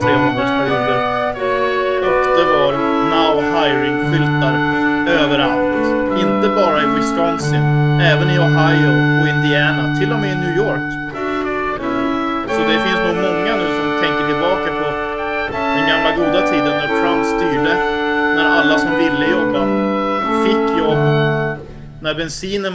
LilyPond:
<<
  \new Staff \with { instrumentName = "oboe" } { \time 4/4 \tempo 4 = 89 fis''2 cis''4 d''4 | e''4 fis''2.~ | fis''4 e''2 fis''4~ | fis''1~ |
fis''8 e''8 d''8 e''4 g''4 fis''8~ | fis''2~ fis''8 g''8 a''4 | g''2 fis''2~ | fis''4 e''2 fis''4 | }
  \new Staff \with { instrumentName = "saxophone" } { \time 4/4 b'8 cis''8 d''4 cis''4 b'4 | a'1 | b'2 a'2~ | a'1~ |
a'2~ a'8 cis''4 d''8~ | d''2. e''4 | d''4 a'2. | b'2 a'2 | }
  \new Staff \with { instrumentName = "clarinet" } { \time 4/4 d'8 cis'8 b4 fis'2 | e'4 d'2.~ | d'2 cis'4 d'4~ | d'1~ |
d'8 fis'4 e'4 a'4.~ | a'1 | d'4 e'4 d'2~ | d'2 cis'4 a4 | }
  \new Staff \with { instrumentName = "double bass" } { \time 4/4 b,4 b4 ais4 b4 | cis'4 d'4 d4 d'8 cis'8 | b8 a8 g4 a4 d4~ | d1~ |
d8 d'4 cis'4 a4 d'8~ | d'2. cis'4 | b4 cis'4 d'4. cis'8 | b8 a8 g4 a4 d4 | }
>>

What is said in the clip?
tre månaders perioder. Och det var now hiring-skyltar överallt. Inte bara i Wisconsin, även i Ohio och Indiana, till och med i New York. Eh, så det finns nog många nu som tänker tillbaka på den gamla goda tiden när Trump styrde, när alla som ville jobba fick jobb, när bensinen